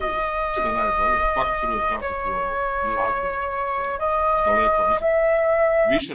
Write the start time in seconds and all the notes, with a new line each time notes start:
0.00 D#5
2.00 C#5
3.99 D#5
5.00 E5